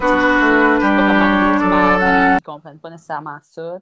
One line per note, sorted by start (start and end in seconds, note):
0.00 0.39 B3
0.00 2.01 D4
0.00 0.80 F#4
0.00 1.19 B4
0.39 0.79 A3
0.80 1.61 G3
0.80 1.60 G4
1.19 1.58 C#5
1.58 2.39 F#3
1.58 2.39 A4
1.58 1.98 D5
1.99 2.39 C#4
1.99 2.39 F#5